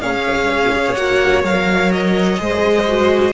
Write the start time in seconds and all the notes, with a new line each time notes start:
0.00 C#4 G#4 C#5 F5
0.93 A#3 F#4 F#5
1.43 F#3 A#4 F5
1.92 D#5
2.37 G#3 G#4 C5
2.87 F#4